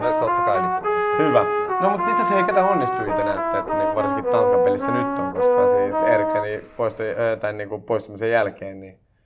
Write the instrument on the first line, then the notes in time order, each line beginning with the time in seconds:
trombone
0.00 D#4
0.26 F4
0.53 F#4
0.84 G#4
1.68 F#4
1.97 F4
2.50 F#4
3.08 D#4
3.36 E4
3.68 D#4
3.96 C#4
4.22 B3
4.78 C#4
5.36 B3
5.91 D#4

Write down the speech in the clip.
No totta kai liputaan nyt. Hyvä. No mutta mitä se hei, ketä onnistui te näette, että niinku varsinkin Tanskan pelissä nyt on, koska siis Erikseni poistui, tai niinku poistumisen jälkeen, niin